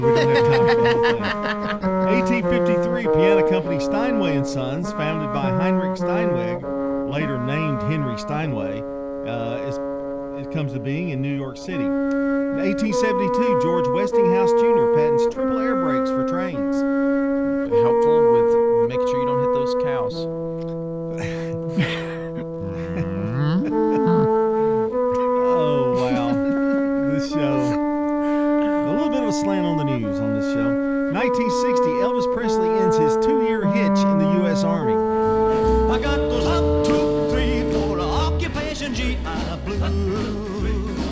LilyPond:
\new Staff \with { instrumentName = "bassoon" } { \time 4/4 \tempo 4 = 50 ais4 gis8 fis8 f8 dis8 cis4 | gis8 fis8 f8 cis8 gis4 cis4~ | cis4.~ cis16 cis'4 b4 ais16~ | ais8. c'4 cis'4 ais4 b16~ |
b8. e2. a16~ | a8. b4 cis'4 d'4~ d'16~ | d'4 cis'4 b4 a4 | g4 a4 d2 | }